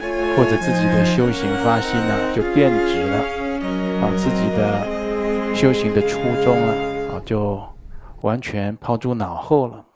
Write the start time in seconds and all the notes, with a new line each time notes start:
0.00 A3 F4 C#5 G#5
0.60 F3 D#4 C5
1.19 A#3 C#4 A#4 F#5
1.79 C4 D#4
2.38 C#4 F4 G#4 F5
3.00 C#4
3.60 F#3 A#4 D#5
4.23 C4
4.51 A#3
4.81 G#3 C4 G#4
5.98 C#3 G#3 F5